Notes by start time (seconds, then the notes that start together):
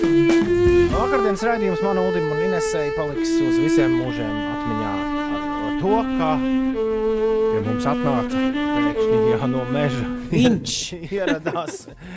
0.00 E4
0.45 F4
0.91 G4
1.38 A4
3.15 E4
4.05 D4
5.85 C4
6.74 A3
7.64 B3
8.30 C4
8.52 D4
8.94 A3
9.40 B3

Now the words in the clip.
Vakardienas raidījums man, Ulim un Inesei paliks uz visiem mūžiem atmiņā ar to, ka pie mums atnāca. Pēkšņi jā, no meža Viņš. ieradās,